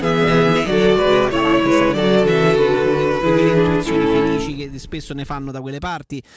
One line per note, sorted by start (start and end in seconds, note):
0.00 0.64 E3
0.00 0.64 B3
0.00 0.64 G#4
0.00 0.65 E5
0.65 0.96 F#3
0.65 1.31 F#4
0.65 0.98 A4
0.65 1.29 D5
0.96 1.28 G#3
0.96 1.30 B4
1.30 1.62 A3
1.30 1.95 E4
1.30 1.93 C#5
1.30 1.62 C#5
1.62 1.94 G#3
1.62 1.95 B4
1.93 2.25 F#3
1.93 3.21 F#4
1.93 3.23 A4
1.93 2.25 D5
2.25 2.57 E3
2.25 2.57 E5
2.57 3.20 D3
2.57 3.85 B4
3.21 3.83 E3
3.21 3.53 E4
3.21 3.84 G#4
3.54 3.85 D4
3.83 4.47 A2
3.83 4.49 C#4
3.83 4.48 E4
3.83 4.49 A4